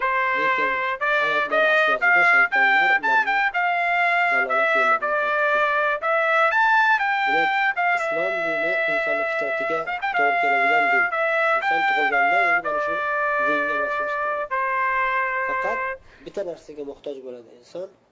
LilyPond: \new Staff \with { instrumentName = "trumpet" } { \time 4/4 \tempo 4 = 120 c''2 d''4 dis''4 | f''4 g''4 a''8 g''8 f''4~ | f''4 e''4 d''2 | e''4 a''4 g''4. f''8 |
e''2.~ e''8. f''16 | g''16 f''2 e''4 g''8.~ | g''16 f''4 d''2~ d''8.~ | d''4 c''2. | }